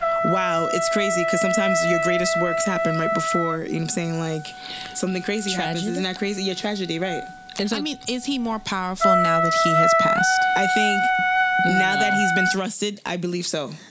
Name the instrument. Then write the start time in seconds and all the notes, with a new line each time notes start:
trumpet
0.00 E5
3.59 F#5
8.99 E5
10.16 F#5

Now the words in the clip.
Wow, it's crazy because sometimes your greatest works happen right before, you know what I'm saying? Like something crazy happens. Isn't that crazy? Yeah, tragedy, right. and so, I mean, is he more powerful now that he has passed? I think now No. that he's been thrusted, I believe so.